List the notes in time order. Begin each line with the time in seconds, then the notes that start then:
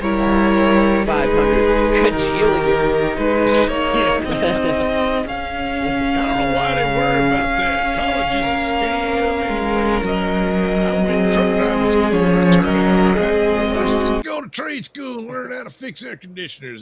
0.00 G3 E4 A#4 C#5
1.05 G#3 D#4 G#4 B4
2.11 D#3 G4 A#4
3.17 G#3 G#4 B4
3.67 A#3 C#5
4.24 C4 D#5
5.25 C#4 F5
6.32 C#3
7.40 C#4
8.41 A#3 A#4
9.48 G#3
10.03 F#3 D#5
11.06 C4 G#4
11.59 G#3
12.11 F3 C#4 C#5
12.63 F#3 A#4 D#5
13.14 G#3 C4 G#4
13.74 F#4